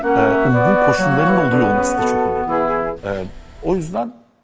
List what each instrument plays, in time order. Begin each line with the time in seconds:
0.00 bassoon A#3, clarinet C#4, oboe F#4, flute F#5
0.27 flute E5
0.50 clarinet B3, bassoon B3, flute D5
0.97 bassoon F#3, clarinet A#3, flute C#5
1.26 bassoon E3
1.46 bassoon D3, clarinet B3, flute B4
1.72 bassoon C#3
1.96 bassoon B2, flute A4
2.46 bassoon E3, oboe E4, flute G#4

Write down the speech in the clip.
e, uygun koşulların oluyor olması da çok önemli. E, o yüzden